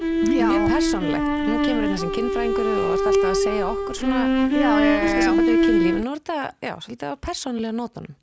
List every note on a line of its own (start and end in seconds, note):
0.00 1.00 E4
1.00 1.97 D4
1.97 3.97 G4
4.02 4.50 C4
4.50 5.00 D4
5.00 6.00 E4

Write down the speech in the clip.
Mjög persónlegt. Nú kemur hérna sem kinnfræðingur og ert alltaf að segja okkur svona já, já, já, alltaf sambandi við kynlíf. En nú er þetta, já, svolítið á persónlega nótunum.